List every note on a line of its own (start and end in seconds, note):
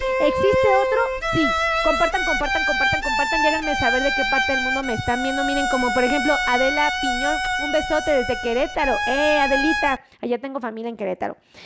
0.00 1.21 C5
1.21 2.12 E5
2.12 2.42 F#5
2.44 3.02 G5
3.02 3.62 A5
3.62 4.82 G5
4.82 8.76 F#5
8.78 9.97 G#5